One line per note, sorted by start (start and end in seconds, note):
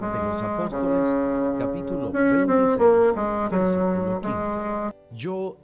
0.00 0.70 G#3
0.70 2.10 C#3
2.12 2.47 C#4
2.47 2.78 C4
2.78 3.13 A#3
3.15 3.50 G#3
3.50 4.20 F#3
4.22 4.91 G#3